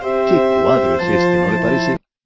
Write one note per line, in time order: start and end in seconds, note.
0.00 0.99 C4
0.00 1.00 G4
0.00 1.97 C5
0.00 0.98 E5
0.98 1.97 F3
0.98 1.49 F4
0.98 1.96 A5
1.50 1.97 E4